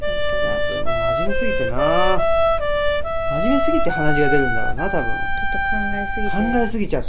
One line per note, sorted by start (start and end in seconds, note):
0.01 0.85 D5
0.85 1.27 E5
1.27 1.71 C5
1.76 2.17 D5
2.17 2.59 E5
2.59 3.02 D5
3.03 3.87 E5
3.87 4.74 F#5
4.77 6.70 G5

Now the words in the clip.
本当だ。本当にもう真面目すぎてな。真面目すぎて鼻血が出るんだろうな多分。ちょっと考えすぎて考えすぎちゃって。